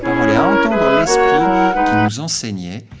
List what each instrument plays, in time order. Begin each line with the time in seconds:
0.00 bassoon C#4, clarinet E4, oboe G#4, flute C#5
0.34 oboe A#4
0.68 clarinet G#4, oboe B4, flute E5
0.74 bassoon G#3
1.05 bassoon A#3, clarinet F#4, oboe C#5, flute F#5
1.36 clarinet E4, oboe A#4
1.42 bassoon F#3
1.73 bassoon G#3, clarinet D#4, oboe B4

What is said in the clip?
parole et à entendre l'Esprit qui nous enseignait